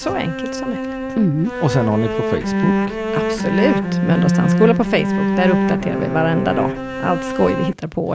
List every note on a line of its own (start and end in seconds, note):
0.01 1.45 C4
1.45 1.91 B3
1.91 2.40 A3
2.43 2.89 G3
2.89 3.37 A3
3.39 3.82 G3
3.82 4.79 F3
4.83 5.79 G3
5.80 6.75 C3
6.75 7.72 C4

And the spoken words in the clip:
Så enkelt som möjligt. Mm. Och sen har ni på Facebook. Absolut. Mölndals dansskola på Facebook. Där uppdaterar vi varenda dag. Allt skoj vi hittar på.